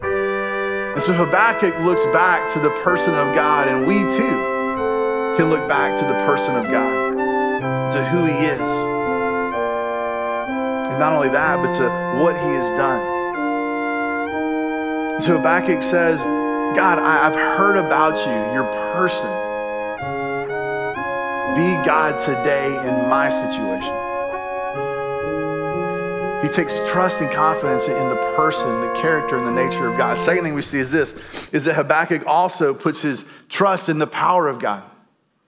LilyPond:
<<
  \new Staff \with { instrumentName = "trumpet" } { \time 4/4 \tempo 4 = 63 d''4 e''4 c''4 d''4 | e''4 fis''4 g''4 e''8 a''8 | g''4 f''4 g''2 | a''2 f''4 g''4 |
gis''2 g''4 gis''4~ | gis''4 f''8 fis''8 gis''4 fis''4 | gis''1 | dis''4 f''4 cis''4 c''4 | }
  \new Staff \with { instrumentName = "horn" } { \time 4/4 b'2 a'4 g'4~ | g'4 a'4 b'4 g'4 | c''8 b'8 a'4 d''4 c''4~ | c''2 ais'2 |
c''4 ais'2 c''4~ | c''4 gis'4 cis''2 | dis''4 cis''2. | c''2~ c''8 ais'4 a'8 | }
  \new Staff \with { instrumentName = "trombone" } { \time 4/4 g'4 e'2 d'4 | c'2 d'4 c'8 d'8 | e'4 f'2 e'4 | f'2. dis'4~ |
dis'4 f'4 dis'2~ | dis'4 cis'8 dis'8 f'4 fis'4 | dis'4 f'8 fis'8 gis'2~ | gis'4 f'2. | }
  \new Staff \with { instrumentName = "tuba" } { \time 4/4 g4 gis4 a4 b4 | c'4 a4 g4 c'4 | c4 d'8 c'8 ais4 c'4 | f4 f'4 d'4 dis'4 |
c'4 d'4 dis'4 gis4~ | gis4 cis4 cis'8 c'8 ais4 | c'4 cis'4 cis8 dis8 f8 fis8 | gis4 a4 ais4 f4 | }
>>